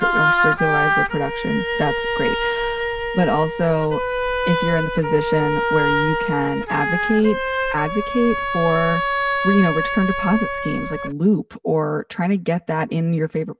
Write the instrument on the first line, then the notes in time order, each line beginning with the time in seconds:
oboe
0.00 F4
0.57 G4
1.09 A#4
3.90 B4
5.02 A#4
6.66 G#4
7.23 C5
7.76 C#5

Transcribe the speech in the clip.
or circularize their production, that's great. But also, if you're in the position where you can advocate advocate for you know, return deposit schemes like Loop or trying to get that in your favorite